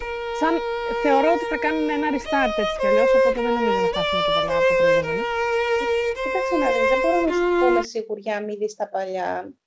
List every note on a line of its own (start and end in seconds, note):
0.00 2.24 A#4
2.25 2.79 D#5
2.79 3.35 C5
3.37 3.93 A#4
3.93 4.48 D5
4.48 5.02 C5
5.02 6.14 A#4
6.15 7.27 C5
7.28 7.84 F4